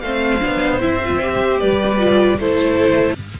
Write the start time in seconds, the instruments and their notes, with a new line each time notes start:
0.00 cello A3, viola C4, violin C5 F5
0.40 cello B3, viola D4
0.80 cello C4, viola E4, violin E5
1.04 viola F4
1.22 viola G4
1.59 cello G3, violin B4 D5
1.98 viola F4
2.38 cello A3, viola E4, violin A4 C5